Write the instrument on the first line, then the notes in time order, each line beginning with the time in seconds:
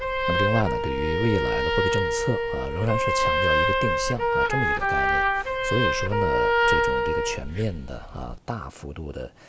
oboe
0.00 C5
0.64 A#4
2.87 C5
4.18 A#4
4.49 G#4
4.80 G4
5.45 C5
6.10 A#4